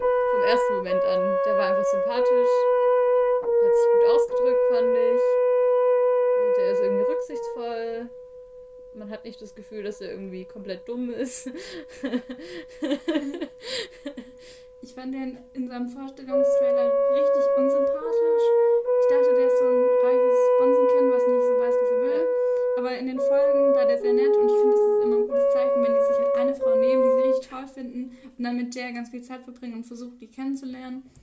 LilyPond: \new Staff \with { instrumentName = "horn" } { \time 4/4 \tempo 4 = 70 b'4 cis''4. b'4. | ais'4 b'2.~ | b'8 ais'8 b'2.~ | b'1~ |
b'2. cis''4~ | cis''4 ais'4 b'2~ | b'2. cis''4 | gis'4. cis''4. c''4 | }